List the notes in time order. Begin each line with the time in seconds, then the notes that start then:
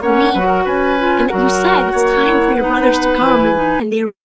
0.00 A#3 C#4 C#5 F#5
0.32 F#3 F#4 B4
0.46 A#4
0.64 C#4 B4 G#5
0.98 F4
1.27 F#3 F#4 A#4 F#5
1.92 A#3 C#5
2.23 E4
2.56 B3 D#4 B4
3.19 E3 E4 G#5
3.54 D#4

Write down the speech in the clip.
for me, and that you said it's time for your brothers to come and, and they